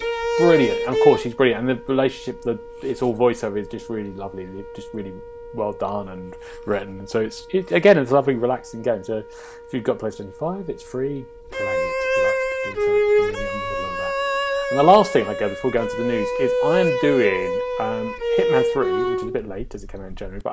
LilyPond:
\new Staff \with { instrumentName = "violin" } { \time 4/4 \tempo 4 = 99 ais'4. a'8 ais'2~ | ais'1~ | ais'1~ | ais'1~ |
ais'2. c''4~ | c''4 gis'4 cis''2~ | cis''2 b'2~ | b'2 ais'4 fis'4 | }